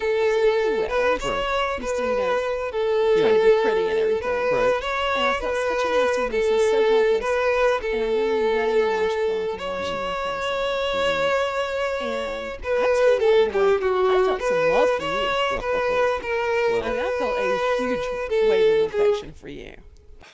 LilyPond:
\new Staff \with { instrumentName = "violin" } { \time 4/4 \tempo 4 = 100 a'4. b'8 cis''4 b'4~ | b'8 a'2~ a'8 b'4 | cis''4 b'4. a'4. | b'4 a'2. |
cis''1~ | cis''4 b'4 a'8 g'8 fis'4 | b'4 cis''4 b'4 ais'4 | b'2~ b'8 a'4 gis'8 | }